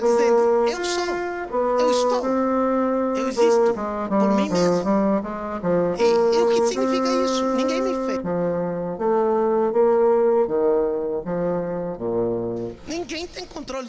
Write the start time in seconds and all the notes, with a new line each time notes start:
0.00 A#3
0.72 F4
1.51 B3
2.21 C4
3.35 A#3
3.75 G#3
4.09 G3
4.49 F3
4.83 G3
5.22 G#3
5.62 F3
5.97 A#3
6.74 C4
8.23 F3
8.98 A3
9.72 A#3
10.47 D#3
11.24 F3
11.97 A#2